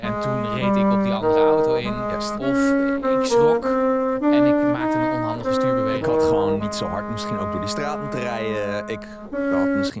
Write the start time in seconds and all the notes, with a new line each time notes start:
0.02 G#3
0.59 G3
1.20 D#3
1.84 G#3
2.39 C#4
3.02 C4
3.29 A#3
3.61 C4
4.20 D4
4.77 D#4
5.43 C4
6.00 D#3
6.58 G#3
9.31 C#4